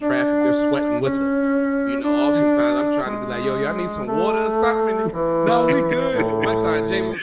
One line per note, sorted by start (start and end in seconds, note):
0.00 1.02 D4
1.02 2.02 C#4
2.02 3.04 D4
3.05 4.06 G#3
4.06 5.08 A3
5.13 6.12 E3
6.12 7.13 A2